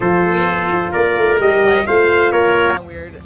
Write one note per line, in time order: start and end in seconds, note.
0.00 0.91 F3
0.00 1.39 F4
0.00 0.91 A4
0.00 0.92 C5
0.91 1.17 A#3
0.91 1.84 A#4
0.91 1.39 D5
1.17 1.39 A3
1.39 1.85 G3
1.39 1.85 G4
1.39 1.86 D#5
1.86 2.32 A3
1.86 2.77 F4
1.86 2.32 C5
1.86 2.32 F5
2.32 2.77 A#3
2.32 2.77 A#4
2.32 2.77 C#5